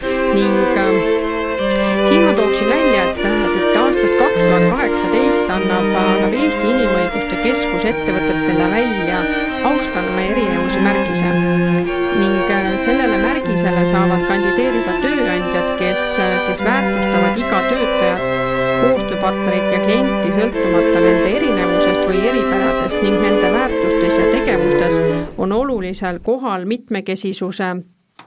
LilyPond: <<
  \new Staff \with { instrumentName = "violin" } { \time 4/4 \tempo 4 = 76 c''2 d''4 dis''4 | d''4 c''4 ais'4 dis''4 | f''2 g''2~ | g''4 gis''2 g''4~ |
g''4 a''2. | g''4 f''4 e''8 d''8 e''4 | d''2 c''4 d''4 | e''4 d''4 c''4 b'4 | }
  \new Staff \with { instrumentName = "violin" } { \time 4/4 g'4 a'8 c''4 b'8 c''4 | ais'4 a'4 f'4 ais'4 | c''4 ais'2. | c''2. cis''4 |
c''2. d''4~ | d''4 b'4 c''8 b'8 c''4 | b'2 a'4 g'4~ | g'4 gis'4 a'4. gis'8 | }
  \new Staff \with { instrumentName = "viola" } { \time 4/4 e'2 g'2 | f'4. dis'8 d'4 dis'4~ | dis'4 d'4 dis'2~ | dis'4 c'4 f'2 |
e'4 f'2. | g'1~ | g'2 e'4 d'4 | c'4 d'4 e'4 f'8 e'16 d'16 | }
  \new Staff \with { instrumentName = "cello" } { \time 4/4 c'8 b8 a4 g4 c'4 | d'8 dis'8 f'8 f8 ais4 g4 | gis4 ais4 dis4 dis'8 d'8 | c'8 ais8 gis8 g8 f4 ais4 |
c'4 f4 f'8 e'8 d'8 c'8 | b4 g4 c'4 c4 | g2 a4 b4 | c'4 b4 a4 d8 e8 | }
>>